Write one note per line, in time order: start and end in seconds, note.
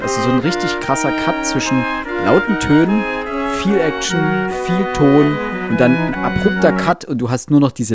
0.00 0.42 C4
0.00 0.42 G4
0.00 0.41 C5
0.00 0.41 D#5
0.41 0.82 D4
0.41 0.84 F4
0.41 1.65 A#4
0.41 0.81 F5
0.81 1.23 D#4
0.81 2.05 D#4
0.81 1.62 G5
1.23 1.64 C#4
1.63 2.03 C4
1.63 2.04 C5
1.63 2.04 G#5
2.03 2.44 D4
2.03 2.43 F4
2.03 2.86 A#4
2.03 2.47 F5
2.43 3.25 D#4
2.43 2.86 D#4
2.43 2.87 F#5
2.86 3.27 C4
2.86 3.68 G#4
2.86 3.25 G#5
3.25 3.66 C#4
3.25 4.08 C#4
3.25 3.65 E5
3.66 4.07 A#3
3.66 4.09 F#4
3.66 4.48 F#5
4.08 4.49 F#3
4.08 5.30 F#4
4.08 4.50 A#4
4.50 5.12 B3
4.50 6.54 B4
4.50 5.70 D#5
5.12 5.31 A3
5.30 5.52 G#3
5.30 5.70 B3
5.52 5.72 F#3
5.70 6.13 E3
5.70 5.93 E4
5.70 6.11 G#5
5.93 6.11 D#4
6.11 6.93 F#3
6.11 6.32 C#4
6.11 6.72 F#5
6.36 6.54 B3
6.54 6.93 C#4
6.54 6.93 A#4
6.74 6.93 E5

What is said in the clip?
Also so ein richtig krasser Cut zwischen lauten Tönen, viel Action, viel Ton und dann ein abrupter Cut und du hast nur noch diese